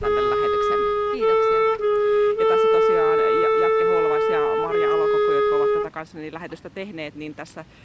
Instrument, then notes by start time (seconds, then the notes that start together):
clarinet
0.01 G#4
1.18 A4
1.78 G#4
2.35 A4
4.68 G#4